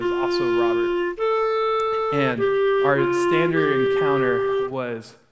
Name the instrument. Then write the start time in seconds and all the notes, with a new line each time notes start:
clarinet
0.00 F4
1.17 A4
2.37 G4
2.94 F4
3.52 G4